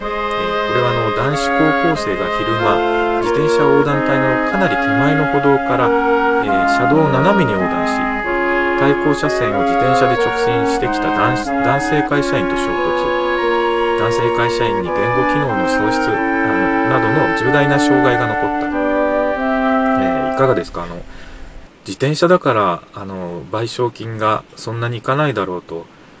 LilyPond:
<<
  \new Staff \with { instrumentName = "flute" } { \time 4/4 \tempo 4 = 93 dis''2 f''4 dis''4 | f''4 cis''4 dis''4 f''4~ | f''4 fis''4 f''8. dis''4~ dis''16~ | dis''8. cis''4. dis''8 f''4 fis''16~ |
fis''4.~ fis''16 f''8 fis''8 gis''4~ gis''16~ | gis''8. ais''2~ ais''16 gis''4 | g''2. fis''4~ | fis''4 d''4 e''2 | }
  \new Staff \with { instrumentName = "oboe" } { \time 4/4 c''2 cis''4 c''4~ | c''4 ais'4 gis'2~ | gis'4 ais'4 f'8. ais'4 gis'16~ | gis'2~ gis'8. cis''4~ cis''16~ |
cis''8. c''4 gis'4 cis''4~ cis''16~ | cis''2. d''4 | c''8 ais'8 a'2.~ | a'4 g'2. | }
  \new Staff \with { instrumentName = "clarinet" } { \time 4/4 gis'1 | f'2 dis'4 cis'4~ | cis'2.~ cis'8. c'16~ | c'8. f'4. fis'8 gis'4 ais'16~ |
ais'16 cis'8 dis'4 cis'8 dis'8 f'4~ f'16~ | f'2.~ f'8 d'8 | dis'4 e'2 d'4~ | d'2 c'2 | }
  \new Staff \with { instrumentName = "bassoon" } { \time 4/4 gis2 cis'4 gis4 | a4 ais4 c'4 cis'4~ | cis'4 ais4 gis8. fis4 gis16~ | gis8. cis2 cis'8 c'8 ais16~ |
ais8. gis4 cis4 cis'4 b16~ | b8. ais2~ ais16 b4 | c'4 cis'2 d'4~ | d'4 b4 c'2 | }
>>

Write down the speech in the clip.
え、これはの男子高校生が昼間自転車横断帯のかなり手前の歩道から、え、車道を斜めに横断し対向車線を自転車で直進してきた男性会社員と衝突。男性会社員に言語機能の喪失あのなどの重大な障害が残った、えー、いかがですか？あの自転車だからあの賠償金がそんなにいかないだろうと、